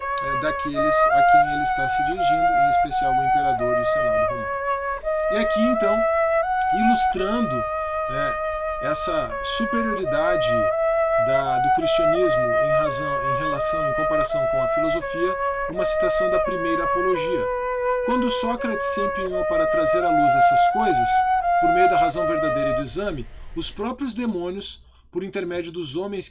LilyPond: \new Staff \with { instrumentName = "flute" } { \time 4/4 \tempo 4 = 84 cis''4 dis''8 f''8 fis''4 f''4 | fis''4 dis''4 cis''4 dis''4 | e''4 fis''4 dis''2~ | dis''4 cis''4 dis''4 e''4 |
fis''8 e''8 dis''4 cis''4 dis''4 | e''4 cis''4 dis''4 cis''4 | b'2 cis''4 dis''4 | f''4 fis''4 f''4 dis''4 | }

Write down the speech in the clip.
é, daqueles a quem ele está se dirigindo, em especial o imperador e o senado romano. E aqui então, ilustrando né, essa superioridade da, do cristianismo em, razão, em relação, em comparação com a filosofia, uma citação da primeira apologia. Quando Sócrates se empenhou para trazer à luz essas coisas, por meio da razão verdadeira e do exame, os próprios demônios, por intermédio dos homens